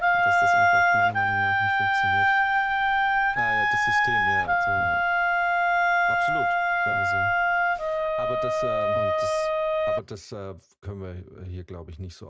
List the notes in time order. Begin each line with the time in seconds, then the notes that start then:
0.00 F5
1.13 G5
3.34 G#5
4.46 F5
7.78 D#5